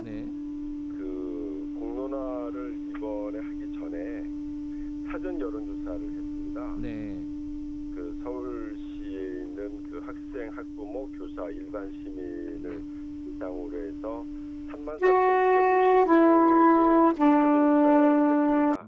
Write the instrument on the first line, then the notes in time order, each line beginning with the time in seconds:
saxophone
0.00 D4
14.99 F#4
16.05 E4
17.17 D4